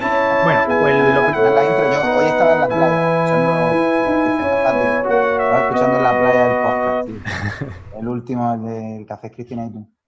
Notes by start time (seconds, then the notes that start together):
0.00 C#4 E4 C#5 A5
0.65 B3 G#4 G#5
1.33 A3 C#5 F#5
2.01 B3 D#4 B4
2.68 E3 E4 G#5
3.70 E4
4.05 D#4
4.40 C#4 C#5
4.72 B3
5.03 A#3 F#4 F#5
5.38 E5
5.73 B3 B4 D#5